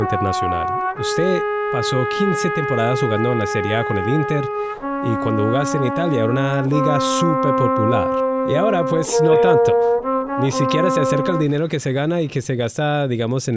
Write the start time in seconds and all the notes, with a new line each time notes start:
0.00 F#4
0.96 G#4
4.80 C#4
6.69 C4
9.09 A#3
10.02 C4
10.26 C#4
10.51 C4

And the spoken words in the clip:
internacional. Usted pasó 15 temporadas jugando en la Serie A con el Inter y cuando jugaste en Italia era una liga súper popular. Y ahora pues no tanto. Ni siquiera se acerca el dinero que se gana y que se gasta, digamos, en